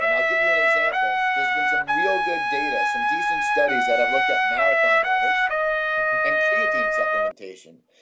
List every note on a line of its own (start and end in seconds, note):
0.00 0.91 E5
0.92 1.83 F#5
1.87 3.68 G#5
3.68 4.57 F#5
4.57 5.03 E5
5.03 5.48 F#5
5.49 7.31 D#5